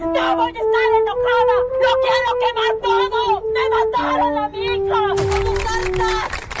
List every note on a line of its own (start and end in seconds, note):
0.00 0.57 E4
0.58 1.12 A4
1.12 1.68 B4
1.69 2.25 C5
2.27 2.53 B4
2.53 2.81 A4
2.82 3.10 G4
3.10 3.24 A4
3.24 3.38 G4
3.40 3.96 A4
3.96 4.52 D4
4.52 5.65 G4
5.68 6.23 F#4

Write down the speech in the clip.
¡No voy a estar enojada! ¡Lo quiero quemar todo! ¡Me mataron a mi hija! ¡Estamos hartas!